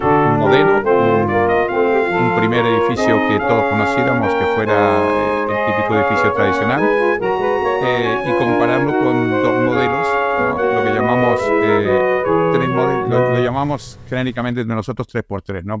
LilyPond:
<<
  \new Staff \with { instrumentName = "trumpet" } { \time 4/4 \tempo 4 = 142 a'4 ais'4 c''4 d''8 dis''8 | f''2 cis''4 dis''4 | f''2 g''4 gis''4~ | gis''4 dis''4 f''4 fis''4 |
gis''4 ais''2 gis''4~ | gis''4 fis''2 f''4~ | f''4 fis''4 dis''4 e''4 | dis''4 cis''2 dis''4 | }
  \new Staff \with { instrumentName = "saxophone" } { \time 4/4 fis'4 g'4 f'2~ | f'8 g'16 f'16 a'4 ais'4 gis'4~ | gis'2 ais'4 c''4~ | c''2 cis''2 |
b'4 ais'8 b'8 cis''8 dis''8 cis''8 b'8 | ais'2 c''4 cis''4~ | cis''2 b'4. ais'8 | b'2 ais'4 b'4 | }
  \new Staff \with { instrumentName = "saxophone" } { \time 4/4 d'2 c'4 ais4 | c'4 f'2 dis'4 | cis'2. dis'4~ | dis'4 gis'2 cis'4 |
dis'8 f'8 fis'2~ fis'8 f'8~ | f'4 fis'2 gis'4~ | gis'4 fis'2 e'4 | fis'4 gis'4 fis'2 | }
  \new Staff \with { instrumentName = "tuba" } { \time 4/4 d4 g4 a4 ais4 | a4 f4 ais4 c'4 | cis'2 ais4 gis4~ | gis2 cis'8 b8 ais4 |
gis4 fis8 gis8 ais8 b8 cis'4 | d'4 dis'2 cis'4~ | cis'8 b8 ais4 b8 ais8 gis4 | fis4 e4 fis4 b,4 | }
>>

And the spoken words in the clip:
modelo, un, un primer edificio que todos conociéramos, que fuera eh, el típico edificio tradicional, eh, y compararlo con dos modelos, ¿no? lo que llamamos eh, tres modelos, lo, llamamos genéricamente de nosotros 3x3, ¿no?